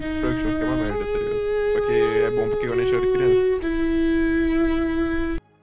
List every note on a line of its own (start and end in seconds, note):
0.00 0.89 D#4
0.89 2.68 G#4
2.69 3.59 F#4
3.62 5.38 E4